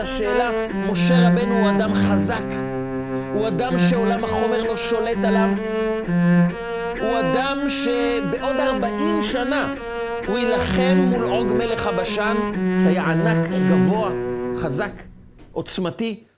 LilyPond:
\new Staff \with { instrumentName = "cello" } { \time 4/4 \tempo 4 = 129 c'8 b8 a8 g8 f4 g4 | g,4 c2. | f8 g8 a4 ais4 g4 | a4 f4 ais4 c'4 |
cis'2 c'4 gis4 | cis'4 ais4 b4 fis4 | b,4 ais4 gis4 fis4 | e4 fis4 b,2 | }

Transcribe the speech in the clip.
השאלה, משה רבנו הוא אדם חזק. הוא אדם שעולם החומר לא שולט עליו. הוא אדם שבעוד 40 שנה הוא יילחם מול עוג מלך הבשן, שהיה ענק, גבוה, חזק, עוצמתי,